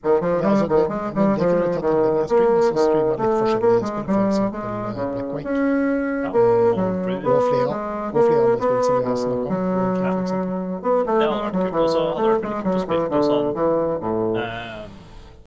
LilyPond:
\new Staff \with { instrumentName = "bassoon" } { \time 4/4 \tempo 4 = 133 dis8 f8 g8 dis8 gis8 g8 f4 | dis4 ais4 dis4 a4 | ais8 gis8 g4 gis4 cis4 | cis'2 ais4 fis4 |
b4 gis4 ais4 b4 | b,4 fis2. | b8 a8 gis8 fis8 e4 a8 gis8 | fis8 e8 d4 e4 a,4 | }